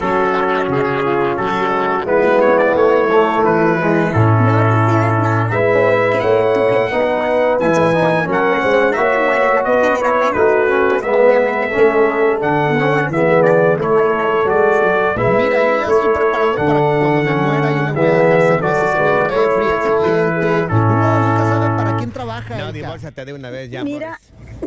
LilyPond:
<<
  \new Staff \with { instrumentName = "trumpet" } { \time 4/4 \tempo 4 = 87 a'4 gis'4 a'4 b'8 cis''16 d''16 | cis''4 b'4 a'2 | e''4 fis''2 gis''4 | fis''4 e''4 dis''8 cis''8 b'4 |
e''2 fis''4 e''8 d''8 | cis''4 d''4 e''4 cis''4 | fis''2 e''4 d''4 | cis''4 b'4 a'2 | }
  \new Staff \with { instrumentName = "horn" } { \time 4/4 fis'4. f'8 fis'4 e'4~ | e'1 | b'4 cis''4 b'2 | ais'8 c''8 cis''4 b'4 fis'4 |
b'4 a'2 gis'4 | a'2 b'4 a'4~ | a'2 gis'4 a'8 b'8 | cis''8 a'4 gis'8 e'2 | }
  \new Staff \with { instrumentName = "trombone" } { \time 4/4 cis'2. b4~ | b8 a4 gis8 cis'2 | e'2 dis'4 e'8 dis'8 | cis'4 fis'4. e'8 dis'8 cis'8 |
b4 cis'4 d'8 cis'8 b4 | e'4 fis'4 e'2 | d'4 cis'4 b4 fis'4 | e'2 cis'2 | }
  \new Staff \with { instrumentName = "tuba" } { \time 4/4 fis4 cis4 fis4 gis4 | a4 e4 a,2 | gis4 a4 b4 e4 | fis8 gis8 ais4 b4 a4 |
gis4 a4 d4 e4 | a4 gis8 fis8 gis4 a4 | d2 e4 fis8 gis8 | a4 e4 a,2 | }
>>